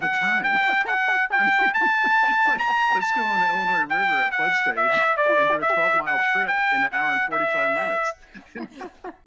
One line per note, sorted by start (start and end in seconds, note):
0.00 0.43 F#5
0.43 0.86 G5
0.87 1.30 F#5
1.31 1.73 G5
1.73 2.58 A5
2.58 3.00 A#5
3.00 3.86 A5
3.89 4.31 G5
4.31 4.74 F#5
4.76 5.16 E5
5.16 5.60 D5
5.61 6.04 E5
6.05 6.47 F#5
6.47 6.90 G5
6.91 7.30 F#5
7.30 8.17 E5